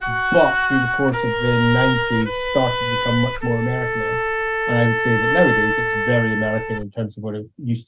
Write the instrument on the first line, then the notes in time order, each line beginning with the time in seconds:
oboe
0.01 F#4
1.12 A#4
2.25 B4
3.41 A4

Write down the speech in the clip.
But through the course of the 90s, started to become much more Americanized. And I would say that nowadays it's very American in terms of what it used